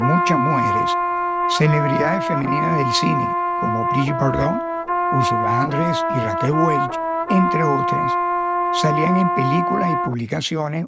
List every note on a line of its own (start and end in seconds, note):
0.00 1.62 F4
1.63 2.44 E4
2.44 4.06 F4
4.06 4.87 E4
4.87 5.68 F4
5.69 6.50 E4
6.50 6.89 F4
6.89 7.27 E4
7.27 10.11 F4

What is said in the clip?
muchas mujeres, celebridades femeninas del cine como Brigitte Bardot, Ursula Andrés y Raquel Welch, entre otras, salían en películas y publicaciones